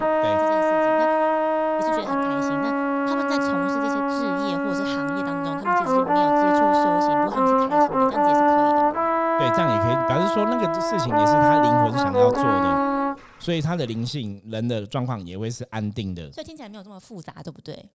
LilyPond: \new Staff \with { instrumentName = "trombone" } { \time 4/4 \tempo 4 = 146 dis'1~ | dis'4 cis'2.~ | cis'1~ | cis'4.~ cis'16 f'8 c'8 d'4~ d'16~ |
d'4.~ d'16 c'4 d'8 c'8 d'16~ | d'4.~ d'16 e'2~ e'16~ | e'2. d'4~ | d'4 cis'8 b8 cis'2 | }